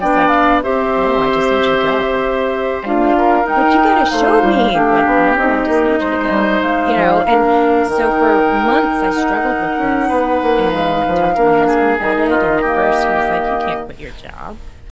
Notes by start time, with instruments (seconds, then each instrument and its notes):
0.00 bassoon B3, clarinet D4, oboe D5, flute G5
0.28 flute F5
0.62 bassoon C4, clarinet G4, oboe C5, flute E5
2.83 bassoon D4, clarinet F4, flute F5
3.17 oboe A#4
3.43 clarinet D#4, bassoon D#4, flute G5
4.09 bassoon A3, oboe C5, flute F5
4.42 bassoon G3
4.73 bassoon A3, clarinet D4, oboe G4
5.06 bassoon B3
5.36 bassoon C4, clarinet D#4, flute D#5
5.67 bassoon A#3
5.99 bassoon G#3, oboe C5
6.29 bassoon G3
6.62 bassoon G#3, flute F5
6.95 bassoon F3
7.25 bassoon A#3, clarinet D4, oboe A#4
7.86 bassoon D#3, clarinet D#4, flute G5
9.13 bassoon D#4, flute F#5
9.78 bassoon C#4
10.08 bassoon B3, oboe B4
10.42 bassoon A#3
10.72 bassoon G#3, flute F5
11.07 bassoon F3
11.35 bassoon A#3, clarinet D4, oboe A#4
11.67 oboe G#4
11.98 bassoon D#3, clarinet D#4, flute D#5
12.29 oboe F4
12.61 clarinet A#3, oboe G4